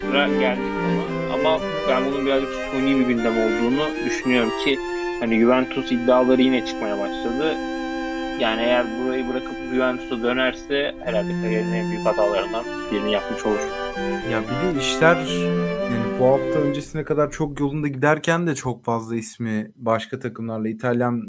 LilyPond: <<
  \new Staff \with { instrumentName = "violin" } { \time 4/4 \tempo 4 = 114 g'8 a'8 ais'4 c''4 d''4 | dis''2 f''4 g''8 gis''8 | ais''4 a''4 g''2~ | g''1~ |
g''1~ | g''4 a''2.~ | a''4 g''2~ g''8 f''8 | e''8 f''8 d''2 c''4 | }
  \new Staff \with { instrumentName = "violin" } { \time 4/4 d'4 g'4. a'8 b'4 | c''2 ais'2 | c''1~ | c''1~ |
c''1~ | c''1 | d''4. c''8 d''8 b'8 c''8 d''8 | g'4 a'4 g'2 | }
  \new Staff \with { instrumentName = "viola" } { \time 4/4 ais8 c'8 d'4 c'4 g'4~ | g'4 gis'4 f'4 dis'8 f'8 | g'4 f'4 e'2~ | e'1~ |
e'1~ | e'4 f'2.~ | f'4 g'4. f'8 e'8 d'8 | c'4. b16 a16 b4 e'4 | }
  \new Staff \with { instrumentName = "cello" } { \time 4/4 g4. f8 e8 c8 g16 dis16 g8 | c'2 d'4 dis'4 | e'4 f'4 c'2~ | c'1~ |
c'1~ | c'4 f2 f'8 e'8 | d'8 c'8 b8 a8 b8 g8 a8 b8 | c'4 f4 g4 c4 | }
>>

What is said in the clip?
geldi konu ama ben bunun birazcık suni bir gündem olduğunu düşünüyorum ki hani Juventus iddiaları yine çıkmaya başladı. Yani eğer burayı bırakıp Juventus'a dönerse herhalde kariyerinin en büyük hatalarından birini yapmış olur. Ya bir de işler yani bu hafta öncesine kadar çok yolunda giderken de çok fazla ismi başka takımlarla İtalyan